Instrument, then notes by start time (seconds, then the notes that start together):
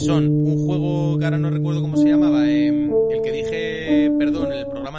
tuba
0.00 D3
1.92 D4
2.88 A3
3.87 D4
4.39 C#4